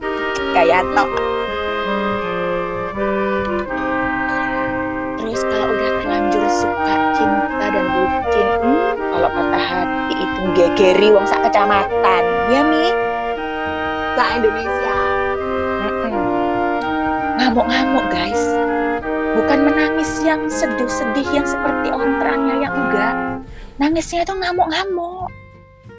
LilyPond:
<<
  \new Staff \with { instrumentName = "flute" } { \time 4/4 \tempo 4 = 82 dis''2. d''4~ | d''4 c''2~ c''16 dis''8.~ | dis''16 f''4 g''4 gis''8 g''8 f''8.~ | f''16 g''2 gis''4 g''8.~ |
g''16 f''2 g''4.~ g''16~ | g''4 dis''4 f''4 g''4 | f''2 dis''4 ais'4 | c''4 gis'4 ais'4 gis'4 | }
  \new Staff \with { instrumentName = "oboe" } { \time 4/4 ais'4 c''2. | b'4 g'2~ g'16 c''8.~ | c''8. ais'4. c''4 d''8 c''16~ | c''16 ais'4 c''4. ais'4 c''16~ |
c''16 d''2 dis''4.~ dis''16 | d''4 c''4 ais'2 | c''4 ais'8 gis'8 g'2 | gis'8 g'8 f'4 g'8 e'8 f'4 | }
  \new Staff \with { instrumentName = "clarinet" } { \time 4/4 g'2 gis'2 | g'8. f'16 dis'2~ dis'16 g'8.~ | g'16 f'4 dis'2 ais'8 gis'16~ | gis'16 g'8 f'8 dis'4 f'4 g'8 gis'16~ |
gis'16 ais'2.~ ais'8. | g'2 f'4 dis'8 d'8 | dis'4 d'4 dis'2~ | dis'4 f'8 dis'8 cis'4 c'4 | }
  \new Staff \with { instrumentName = "bassoon" } { \time 4/4 dis'8 cis'8 c'8 ais8 gis8 g8 f4 | g4 c2~ c16 c'8.~ | c'16 d'4 dis'8 d'8 c'4 ais8.~ | ais16 dis'8 d'8 c'4 d'4 dis'8.~ |
dis'16 ais2 dis'4.~ dis'16 | b4 c'4 d'4 dis'4 | gis4 ais4 dis2 | gis4 cis'8 c'8 ais4 f4 | }
>>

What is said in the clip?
Kayak tok terus kalau udah terlanjur suka cinta dan bucin hmm, kalau patah hati itu gegeri wong sak kecamatan. Ya mi? Sa Indonesia. Ngamuk-ngamuk guys. Bukan menangis yang sedih-sedih yang seperti orang teraniaya enggak. Nangisnya itu ngamuk-ngamuk.